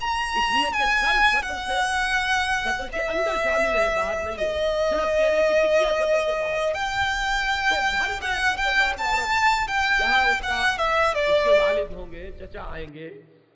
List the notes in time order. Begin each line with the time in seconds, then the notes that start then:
0.00 A#5
0.73 G#5
1.42 F#5
2.92 E5
4.37 D#5
6.74 G5
8.21 F#5
8.56 G5
8.98 A5
9.67 G5
10.43 F#5
10.77 E5
11.14 D5